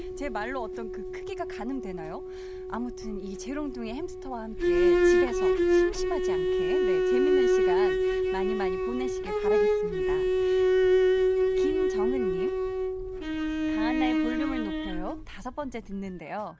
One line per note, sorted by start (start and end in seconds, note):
0.00 4.61 F#4
4.61 5.27 F4
5.28 5.57 F#4
5.57 5.90 F4
5.94 9.23 F#4
9.25 9.91 G#4
9.91 13.20 F#4
13.20 15.18 D#4